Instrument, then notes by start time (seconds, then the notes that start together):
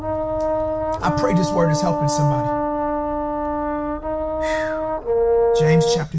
trombone
0.00 D#4
1.02 D4
4.00 D#4
5.01 A#3